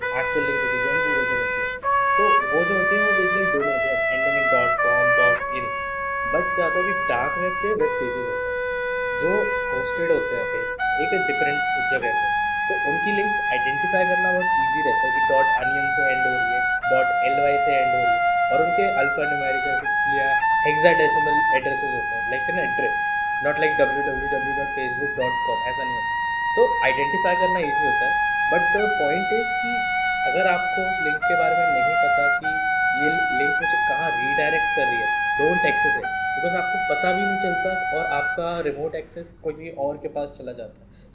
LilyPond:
\new Staff \with { instrumentName = "trumpet" } { \time 4/4 \tempo 4 = 50 b'4. cis''8 d''4 e''4 | d''8 cis''2 b'4.~ | b'4 fis''4 gis''2 | a''4 fis''4 f''2 |
fis''8 gis''8 a''4 gis''2~ | gis''4 ais''2 gis''4 | fis''2 f''4 fis''4 | gis''2 fis''2 | }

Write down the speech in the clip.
एक्चुअल लिंक्स होती है जो हम गूगल पे मिलती है। तो वो जो होती है, वो बेसिकली डोमेन होती है ending in dot com dot in but क्या होता है कि डार्क वेब के वेब पेजेस होते हैं, जो होस्टेड होते हैं कहीं, एक डिफरेंट जगह पे. तो उनकी लिंक्स आइडेंटिफाई करना बहुत ईजी रहता है कि डॉट अनियन से एंड हो रही है डॉट एल वाई से एंड हो रही है. और उनके अल्फ़ा न्यूमेरिका या हेक्सा डेसिमल एड्रेसेस होते हैं like an address not like W W W dot Facebook dot com ऐसा नहीं होता. तो आइडेंटिफाई करना ईजी होता है बट द पॉइंट इज़ कि अगर आपको उस लिंक के बारे में नहीं पता कि ये लिंक मुझे कहाँ रीडायरेक्ट कर रही है डोंट एक्सेस इट बिकॉज़ आपको पता भी नहीं चलता और आपका रिमोट एक्सेस कोई और के पास चला जाता है.